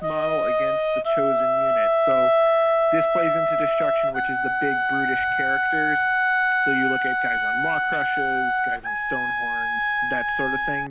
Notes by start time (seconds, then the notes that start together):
0.00 D#5
1.03 E5
4.13 F#5
8.83 G#5